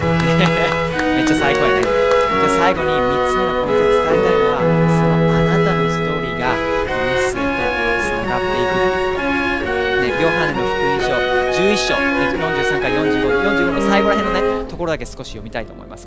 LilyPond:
<<
  \new Staff \with { instrumentName = "oboe" } { \time 4/4 \tempo 4 = 131 e''2 fis''2 | e''2 dis''2 | e''4 dis''4 e''2~ | e''2. fis''4 |
gis''2 ais''2 | gis''4 fis''4 gis''4 ais''4 | fis''4 gis''2 fis''4 | gis''8 fis''8 f''4 dis''2 | }
  \new Staff \with { instrumentName = "violin" } { \time 4/4 b'2. cis''4 | b'4 ais'4 fis'2 | gis'4 a'4 gis'2~ | gis'2 b'4 c''4 |
cis''1~ | cis''2 b'4 ais'4 | dis''2 cis''8 b'8 ais'4 | gis'2 ais'4 gis'4 | }
  \new Staff \with { instrumentName = "cello" } { \time 4/4 gis'2 dis'4 fis'4 | gis'4 cis'4 b2~ | b1~ | b2 gis'4 fis'4 |
f'2 fis'2 | f'4 fis'4 f'4 fis'4~ | fis'2 f'4 fis'4 | dis'4 cis'2 c'4 | }
  \new Staff \with { instrumentName = "double bass" } { \time 4/4 e2 b4 ais4 | gis4 fis4 b2 | gis4 fis4 e2~ | e2 e'4 dis'4 |
cis'8 b8 ais8 gis8 fis8 gis8 fis4 | cis'4 ais4 gis4 fis4 | b2 cis'4 dis'4 | c'4 cis'4 g4 gis4 | }
>>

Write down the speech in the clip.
ね。めっちゃ最高やね。じゃあ最後に3つ目のポイントで伝えたいのはそのあなたのストーリーが イエスへとつながっていくっていうこと。ね、ヨハネの福音書11章、ね、43から45 45の最後らへんの、ね、ところだけ少し読みたいと思います。